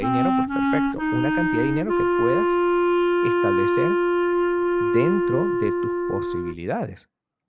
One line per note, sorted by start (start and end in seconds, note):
0.01 0.47 C4
0.47 0.94 C#4
0.96 1.85 D#4
1.85 6.54 F4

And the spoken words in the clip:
de dinero, pues perfecto. Una cantidad de dinero que puedas establecer dentro de tus posibilidades.